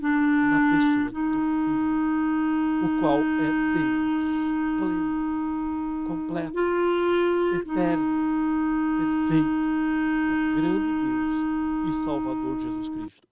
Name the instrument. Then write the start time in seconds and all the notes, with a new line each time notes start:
clarinet
0.00 D4
1.11 D#4
6.54 F4
7.65 D#4